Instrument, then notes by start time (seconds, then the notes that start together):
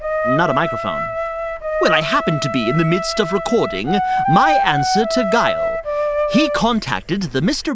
flute
0.00 D#5
0.38 E5
1.61 D#5
2.00 E5
3.84 F#5
4.24 G5
4.65 F#5
5.02 E5
5.84 D5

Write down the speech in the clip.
not a microphone. Well, I happen to be in the midst of recording my answer to Guile. He contacted the Mr.